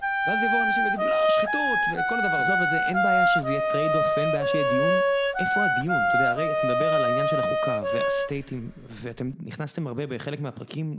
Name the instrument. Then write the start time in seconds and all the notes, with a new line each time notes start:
clarinet
0.00 G5
0.97 D#5
1.45 G#5
1.95 F#5
2.93 F5
3.42 D#5
4.39 C#5
5.34 F#5
5.87 F5
6.35 D#5
7.81 C#5